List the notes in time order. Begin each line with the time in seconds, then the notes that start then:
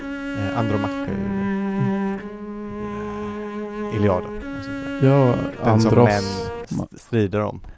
0.00 C#4
1.07 G3
2.19 G#3
4.41 C#4
5.54 A#3